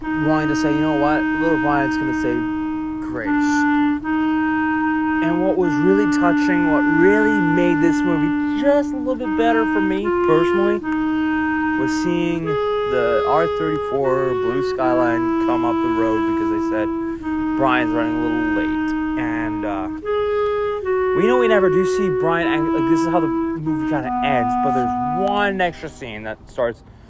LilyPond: \new Staff \with { instrumentName = "clarinet" } { \time 4/4 \tempo 4 = 75 dis'1 | d'4 dis'2 d'4~ | d'2.~ d'8 dis'8~ | dis'8 f'4 dis'2 gis'8~ |
gis'4. fis'4 e'4.~ | e'4. dis'2~ dis'8~ | dis'4 gis'4 fis'2 | e'4. dis'8 b2 | }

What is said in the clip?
wanting to say, you know what, little Brian's going to say grace. And what was really touching, what really made this movie just a little bit better for me personally, was seeing the R34 Blue Skyline come up the road because they said Brian's running a little late. And uh, we know we never do see Brian, like, this is how the movie kind of ends, but there's one extra scene that starts